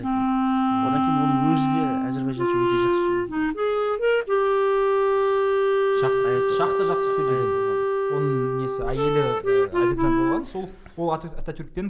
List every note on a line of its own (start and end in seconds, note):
0.00 2.36 C4
2.36 3.28 F4
3.28 3.52 D#4
3.54 3.99 G#4
3.99 4.22 A#4
4.26 8.94 G4
8.94 9.42 A4
9.43 9.67 G4
9.72 9.94 F4
9.94 10.41 E4